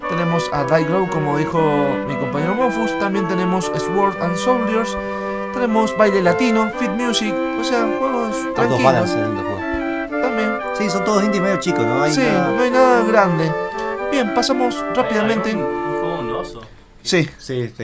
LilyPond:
<<
  \new Staff \with { instrumentName = "trumpet" } { \time 4/4 \tempo 4 = 116 d''4 cis''2 b'4 | e''8 fis''8 g''4 cis''4 d''4~ | d''2. e''4 | f''4 g''2.~ |
g''8 a''4 g''8 a''16 ais''16 a''8 g''8 f''8~ | f''8 g''8 f''8 e''4 f''4 g''8~ | g''8 a''2~ a''8 g''4 | f''8 e''4. d''2 | }
  \new Staff \with { instrumentName = "saxophone" } { \time 4/4 cis''8 b'4. ais'4 b'4~ | b'2 a'2 | b'2. c''4~ | c''4 d''8 b'8 c''2~ |
c''4. d''4 e''4 d''8~ | d''4. c''4 a'4 c''8~ | c''2 d''8 cis''8 d''8 e''8 | d''4. cis''8 a'2 | }
  \new Staff \with { instrumentName = "viola" } { \time 4/4 d'8 fis'8 g'8 cis'8 fis'8 e'8 d'4 | b4 e'2 fis'4 | g'1 | a'4 d'8 g'8 e'4 f'8 g'8 |
e'8 f'2 e'4 a'8~ | a'8 g'2 f'4 e'8~ | e'8 f'4 g'8 a'8 g'4 e'8 | f'8 g'8 a'4 f'2 | }
  \new Staff \with { instrumentName = "bassoon" } { \time 4/4 b4 e4 fis4 g4~ | g8 fis8 e4 a4 d4 | g2. c'8 b8 | a4 b8 e'8 c'4 d'8 e'8 |
c'8 f'8 e'8 d'4 cis'4 d'8 | c'8 b4 c'4 d'4 c'8 | ais8 a8 g8 f4 a8 b8 cis'8 | d'4 a4 d2 | }
>>